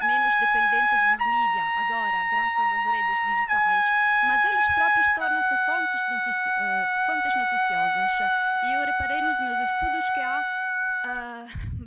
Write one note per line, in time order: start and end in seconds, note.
0.00 1.15 G#5
1.19 3.48 A#5
3.48 5.19 G#5
5.19 11.25 F#5